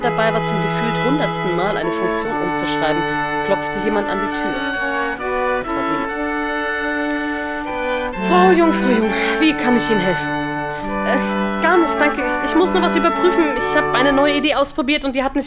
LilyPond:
<<
  \new Staff \with { instrumentName = "oboe" } { \time 4/4 \tempo 4 = 133 e''1 | cis''4 fis''2.~ | fis''4 e''8 fis''2 d''8~ | d''8 e''4 fis''2~ fis''8~ |
fis''4 g''4 a''4 e''8 fis''8 | g''4 fis''2. | d''4 e''2 d''4 | e''2 d''2 | }
  \new Staff \with { instrumentName = "oboe" } { \time 4/4 b'1 | a'1~ | a'2~ a'8 cis''4 b'8~ | b'8 a'2.~ a'8~ |
a'4 b'4 c''4 b'4 | a'1 | b'2 a'8 g'8 fis'4 | b'4 a'2. | }
  \new Staff \with { instrumentName = "saxophone" } { \time 4/4 gis'1 | e'4 d'2.~ | d'2~ d'8 cis'4 fis'8~ | fis'8 e'4 d'2~ d'8~ |
d'2 a4 e'4 | cis'4 d'2.~ | d'2 cis'4 d'4~ | d'4 cis'4 fis'2 | }
  \new Staff \with { instrumentName = "cello" } { \time 4/4 e1 | a4 d2.~ | d8 d'4. cis'8 ais4 b8~ | b8 cis'4 d'2~ d'8~ |
d'4 b4 fis4 g4 | a4 d2. | g2 a4 b8 a8 | g4 a4 d2 | }
>>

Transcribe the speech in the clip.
dabei war, zum gefühlt hundertsten Mal eine Funktion umzuschreiben, klopfte jemand an die Tür. Es war Seemann. Frau Jung, Frau Jung, wie kann ich Ihnen helfen? Äh, gar nicht, danke. Ich, ich muss nur was überprüfen. Ich habe eine neue Idee ausprobiert und die hat nicht